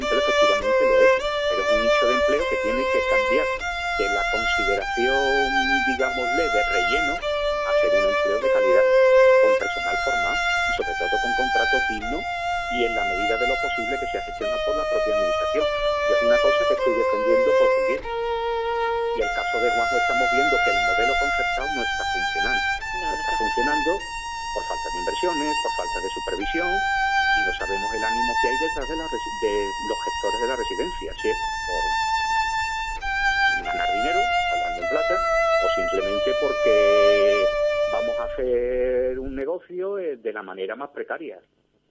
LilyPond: \new Staff \with { instrumentName = "violin" } { \time 4/4 \tempo 4 = 50 d''8 c''8 d''4 c''4 f''4 | g''4 f''4 d''4 c''4 | f''4 g''4 f''2 | dis''4 d''4 c''4 ais'4 |
f''2 g''4 a''4 | ais''2 g''4 a''4 | ais''2 a''4. g''8 | f''4 e''4 d''2 | }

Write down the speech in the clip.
empleo, efectivamente lo es, pero es un nicho de empleo que tiene que cambiar de la consideración, digámosle, de relleno a ser un empleo de calidad, con personal formado y sobre todo con contratos dignos y en la medida de lo posible que sea gestionado por la propia administración. Y es una cosa que estoy defendiendo por cualquier. Y el caso de Juanjo estamos viendo que el modelo concertado no está funcionando. No, no está funcionando por falta de inversiones, por falta de supervisión y no sabemos el ánimo que hay detrás de, la de los gestores de la residencia, si es por ganar dinero, hablando en plata, o simplemente porque vamos a hacer un negocio eh, de la manera más precaria.